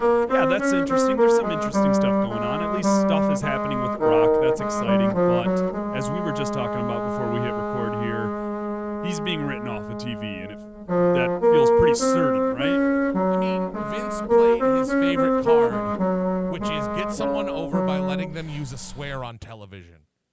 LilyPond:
\new Staff \with { instrumentName = "bassoon" } { \time 4/4 \tempo 4 = 105 ais8 c'8 cis'8 c'8 ais8 gis8 g4 | gis4 g4 gis4 dis4 | gis8 g8 f8 fis8 gis2~ | gis1~ |
gis2. f4 | ais4 c'4 cis'4 fis4 | gis4 ais8 c'8 cis'8 c'8 ais8 gis8 | fis4 gis4 cis4 fis4 | }